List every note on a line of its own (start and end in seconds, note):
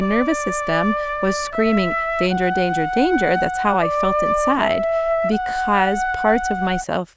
0.00 1.52 D5
1.52 2.28 E5
2.28 3.79 F#5
3.79 4.55 D5
4.57 5.30 E5
5.30 6.82 F#5